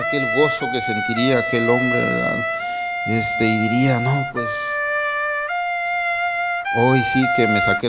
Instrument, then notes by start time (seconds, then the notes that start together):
trumpet
0.00 E5
0.59 F#5
1.16 E5
2.59 F5
4.35 D5
5.48 F5
6.64 G5
7.21 F5